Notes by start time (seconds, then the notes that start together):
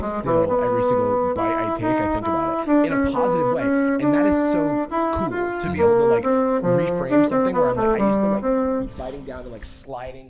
0.00 G#3
0.24 E3
0.48 B3
1.35 E4
1.81 D#4
2.22 E4
2.66 D4
2.88 C#4
3.13 B3
3.56 C#4
4.00 D4
4.90 E4
5.30 F4
5.77 A#3
6.22 C4
6.61 F3
7.09 D4
7.30 C4
7.52 B3
7.75 A3
7.97 G3
8.41 C4